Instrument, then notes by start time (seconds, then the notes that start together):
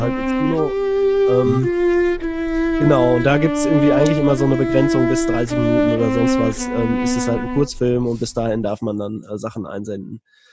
viola
0.00 C4
0.56 G4
1.62 F4
2.21 E4
3.29 D4
4.37 E4
5.49 D4
5.98 C4
6.58 B3